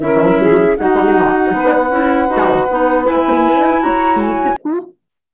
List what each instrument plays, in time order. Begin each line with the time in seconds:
0.00 bassoon C#4, clarinet E4, saxophone A#4, flute E5
0.41 saxophone G#4
0.76 clarinet D#4, bassoon D#4, saxophone F#4, flute F#5
1.53 bassoon B3, saxophone B4
1.89 bassoon C#4, clarinet E4
2.28 bassoon D#4, clarinet F#4
2.69 bassoon B3, clarinet D#4
3.04 clarinet E4, bassoon E4, flute G#5
3.81 bassoon F#4, saxophone C#5, flute A#5
4.21 flute G#5